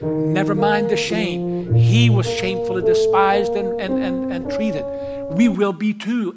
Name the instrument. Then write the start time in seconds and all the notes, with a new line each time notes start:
tuba
0.02 D#3
0.57 A#3
1.10 F3
1.69 A#2
2.24 A#3
2.81 A3
3.30 A#3
3.88 C4
4.44 C#4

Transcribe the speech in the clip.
Never mind the shame. He was shamefully despised and, and, and, and treated. We will be too.